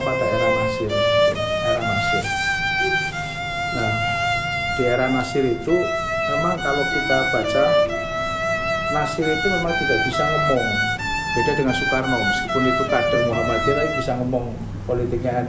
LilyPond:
\new Staff \with { instrumentName = "violin" } { \time 4/4 \tempo 4 = 135 c''2 d''4 dis''4 | f''4 g''2 f''4~ | f''1~ | f''8. e''2 fis''4~ fis''16~ |
fis''8. d''4 e''2~ e''16~ | e''8. fis''4 g''4 e''4 fis''16~ | fis''8. a''4. g''8. fis''4 | e''4 d''4 e''2 | }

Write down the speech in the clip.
pada era Nasir ya, era Nasir nah di era Nasir itu memang kalau kita baca Nasir itu memang tidak bisa ngomong. Beda dengan Soekarno meskipun itu kader Muhammadiyah tapi bisa ngomong politiknya